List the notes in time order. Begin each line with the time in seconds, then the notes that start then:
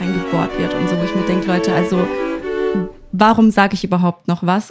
0.00 A#3 C#4 F#5
0.06 F#4
0.26 E5
0.49 B3 D4 D5
0.97 G#3 E4 B4
1.45 A3 A4 C#5
1.91 B3 D4 G4 B4
2.15 C#4 E4
2.40 D4 F#4 A4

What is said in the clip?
reingebohrt wird und so, wo ich mir denke, Leute, also warum sage ich überhaupt noch was?